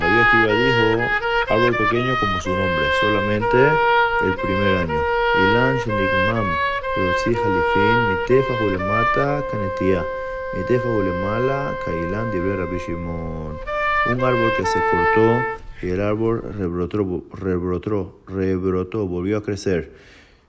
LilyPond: \new Staff \with { instrumentName = "oboe" } { \time 4/4 \tempo 4 = 123 gis'4 ais'4 gis'8 ais'8 c''8 d''8 | dis''4 c''2 ais'4~ | ais'4 c''4 ais'2 | c''4 cis''4 c''4 ais'4~ |
ais'4 c''4 d''4 c''4~ | c''1~ | c''1 | d''4 c''4 a'2 | }